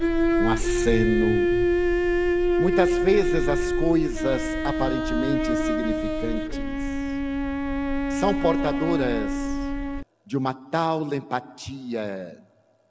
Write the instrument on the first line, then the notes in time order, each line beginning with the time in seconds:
viola
0.00 E4
0.63 F4
4.14 D#4
6.51 C#4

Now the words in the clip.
um aceno. Muitas vezes as coisas aparentemente insignificantes são portadoras de uma tal empatia